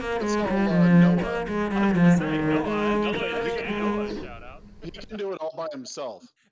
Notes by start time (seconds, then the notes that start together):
0.00 A#3
0.20 G#3
0.50 G3
0.69 F3
1.22 A#3
1.47 G#3
1.71 G3
1.95 F3
2.18 D#3
2.65 G#3
3.16 A#3
3.67 G#3